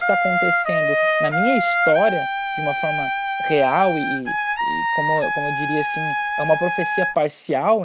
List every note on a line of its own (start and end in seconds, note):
0.00 0.65 F5
0.65 1.30 D#5
1.31 1.94 F5
1.94 4.22 G5
4.24 4.57 G#5
4.57 5.21 A#5
5.21 7.15 G#5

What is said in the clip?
está acontecendo na minha história, de uma forma real e, e como, como eu diria assim, é uma profecia parcial,